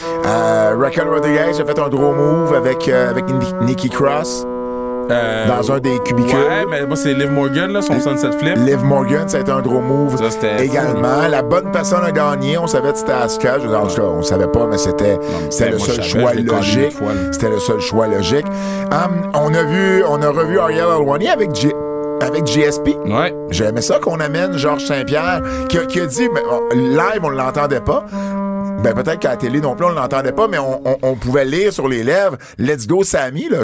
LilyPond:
\new Staff \with { instrumentName = "bassoon" } { \time 4/4 \tempo 4 = 62 e4 d4 e4 fis4 | b,2 b4 cis'4 | d'4 g4 a4 d4 | g4 a4 d2~ |
d4 d'8 cis'8 b8 a8 g4 | a4 a,4 d2~ | d4 cis'4 c'4 ais4 | gis4 g4 gis4 cis4 | }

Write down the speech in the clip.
Euh, Raquel Rodriguez a fait un draw move avec, euh, avec Ni- Nikki Cross. Euh, Dans un des cubicules. Ouais, mais moi, c'est Liv Morgan, là, son sunset flip. Liv Morgan, ça a été un draw move Ça, également. La bonne personne a gagné. On savait que c'était Asuka. Je, en tout cas, on savait pas, mais c'était, mais c'était le seul choix logique. C'était le seul choix logique. Hum, on a vu, on a revu Ariel Alwani avec G- avec GSP. Ouais. J'aimais ça qu'on amène Georges Saint-Pierre, qui a, qui a dit, ben, bon, live, on l'entendait pas. Ben, peut-être qu'à la télé non plus, on l'entendait pas, mais on, on- on pouvait lire sur les lèvres, Let's go Sammy, là.